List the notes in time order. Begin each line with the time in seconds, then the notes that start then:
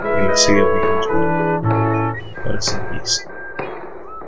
0.00 G#3 E4 B4 E5
0.27 D#5
0.53 A3 C#5
0.80 A4
1.07 E3 D4 B4
1.35 G#4
1.62 A2 C#4 E4 A4